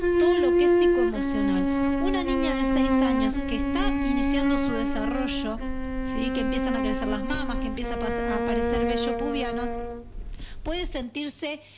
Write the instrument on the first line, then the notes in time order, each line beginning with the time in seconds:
viola
0.00 F4
1.14 C#4
2.24 C4
3.33 C#4
5.59 C4
7.80 A#3